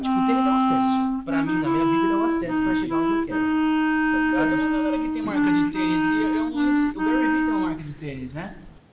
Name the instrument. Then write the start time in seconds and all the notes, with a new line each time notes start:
clarinet
0.00 C4
1.26 C#4
1.44 D#4
1.63 E4
2.45 D#4
2.86 E4
3.27 D#4
5.30 D4
5.71 D#4
6.51 D4
6.94 D#4